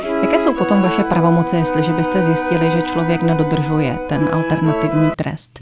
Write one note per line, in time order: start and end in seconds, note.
0.00 0.53 C#4
0.00 1.56 E4
0.00 0.54 G#4
0.00 0.51 E5
0.53 0.79 B3
0.53 1.05 C#5
0.53 4.11 F#5
0.81 1.06 A3
1.05 4.12 B3
1.05 4.64 B4
1.56 4.12 D#4
4.11 4.61 E3
4.11 5.14 E4
4.11 4.63 G#5
4.61 4.87 A3
4.61 4.90 C#5
4.61 5.14 E5
4.90 5.14 G#3
4.90 5.14 B4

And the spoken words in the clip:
Jaké jsou potom vaše pravomoce, jestliže byste zjistili, že člověk nadodržuje ten alternativní trest?